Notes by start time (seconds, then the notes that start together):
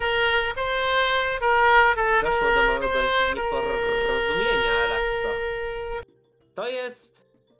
0.00 A#4
0.56 C5
1.40 A#4
1.96 A4
2.24 A#4
2.81 C5
3.36 A#4